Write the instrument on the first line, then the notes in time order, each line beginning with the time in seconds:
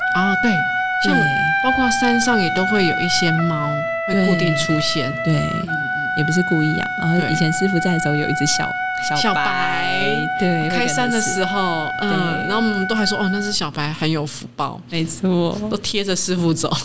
trumpet
0.00 F#5
1.13 G5
2.25 F#5
3.38 E5
5.67 F#5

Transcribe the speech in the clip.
啊、对，像包括山上也都会有一些猫会固定出现。对，也不是故意养。然后以前师傅在的时候，有一只小小小白白，对，开山的候，时候，嗯，然后我们都还说，哦，那只小白很有福报，没错，都贴着师傅走。